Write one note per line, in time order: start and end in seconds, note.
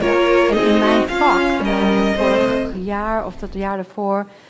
0.00 0.54 A#3
0.00 0.52 F4
0.00 0.54 A#4
0.00 0.52 C#5
0.52 1.08 C4
0.52 1.06 D#4
0.52 0.81 G#4
0.52 1.05 D#5
0.81 1.08 F#4
1.08 2.16 C#4
1.08 1.59 C#4
1.08 1.62 F4
1.08 1.61 F5
1.59 2.13 G3
1.59 2.15 A#4
1.59 2.71 D#5
2.15 2.70 A3
2.15 2.71 C4
2.15 2.69 C5